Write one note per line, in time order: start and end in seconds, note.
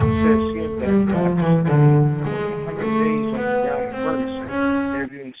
0.00 0.81 A3
0.83 1.11 G3
1.12 1.40 F3
1.40 1.67 E3
1.67 2.24 D3
2.24 2.80 G#3
2.82 3.36 A3
3.36 3.92 B3
3.92 4.48 C4
4.48 5.04 C#4